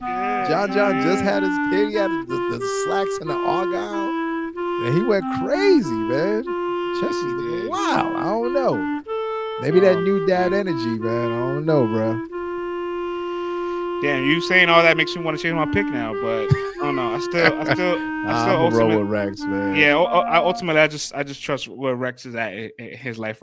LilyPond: \new Staff \with { instrumentName = "clarinet" } { \time 4/4 \tempo 4 = 93 b4 c'4 d'4 e'8 f'8 | g'4 f'4 e'4 f'4 | c'8 d'8 e'4 f'2 | e'4 f'8 d'8 a'4 g'4 |
f'8 e'8 f'4 e'4 f'4~ | f'1 | d'4 g'4 f'4 dis'4~ | dis'2 d'4 ais4 | }